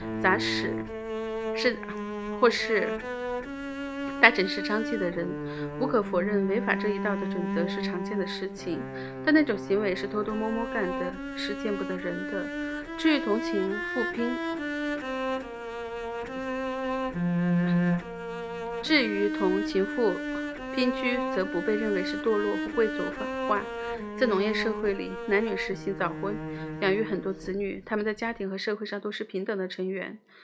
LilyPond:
\new Staff \with { instrumentName = "cello" } { \time 4/4 \tempo 4 = 70 a,4 a4 gis4 a8 b8 | cis'4 d'4 d4 g4~ | g2 c2 | c'4 cis'4 d'4 e'4 |
f'8 e'8 d'8 c'8 ais4 c'4 | f4 ais4 dis'4 d'4 | c'4 d'4 dis'8 d'8 c'8 ais8 | gis4 ais4 dis2 | }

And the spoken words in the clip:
杂史，是或是。大城市娼妓的人无可否认，违法这一道的准则是常见的事情，但那种行为是偷偷摸摸干的，是见不得人的。至于同情富兵，至于同情妇姘居，则不被认为是堕落或贵族化。在农业社会里，男女实行早婚，养育很多子女，他们在家庭和社会上都是平等的成员。